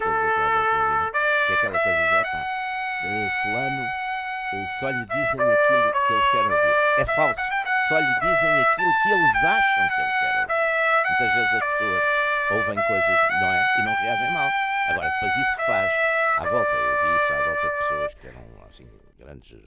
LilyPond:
\new Staff \with { instrumentName = "trumpet" } { \time 4/4 \tempo 4 = 106 a'2 d''4 e''4 | fis''1~ | fis''4 e''8 d''4 cis''4 d''8~ | d''8 e''8 fis''16 g''16 fis''4 e''4 a''8~ |
a''8 g''4 fis''4 e''4 fis''8~ | fis''8 d''2 e''4 fis''8~ | fis''8 g''2 fis''4 e''8~ | e''4 d''2. | }